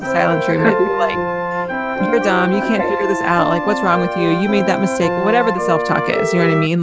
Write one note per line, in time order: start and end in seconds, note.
0.00 0.28 C4
0.00 0.57 E4
0.00 0.85 C5
0.00 0.56 G5
0.28 0.56 A#3
0.56 0.83 A3
0.56 1.69 F4
0.56 1.68 A5
0.83 1.11 G3
0.83 1.13 A#4
1.13 1.68 F3
1.13 3.34 C5
1.68 1.96 C4
1.68 1.97 E4
1.68 2.78 G5
1.96 2.24 D4
1.96 2.20 F4
2.20 2.51 E4
2.20 2.48 G4
2.51 2.81 C4
2.51 2.78 E4
2.78 4.44 F4
2.78 3.02 F4
2.78 3.89 A5
3.02 3.30 E4
3.34 3.62 D4
3.34 4.46 D5
3.62 3.90 C4
3.89 4.16 A#3
3.89 5.00 G5
4.16 4.43 G3
4.46 5.02 C4
4.46 5.01 E4
4.46 5.58 C5
5.00 5.57 F3
5.00 6.12 F4
5.00 5.56 A5
5.56 6.11 A#3
5.56 6.67 A#4
5.56 6.11 D5
6.11 6.37 A3
6.11 6.67 G4
6.11 6.67 E5
6.37 6.65 G3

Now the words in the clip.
the silent treatment. You're like, you're dumb. You can't Okay. figure this out. Like, what's wrong with you? You made that mistake. Whatever the self talk is, you know what I mean?